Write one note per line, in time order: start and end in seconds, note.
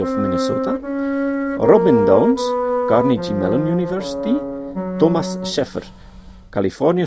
0.00 0.79 C4
0.81 1.60 C#4
1.60 2.34 A#3
2.34 3.13 B3
3.15 3.94 F3
3.97 4.74 C#3
4.74 5.53 F#3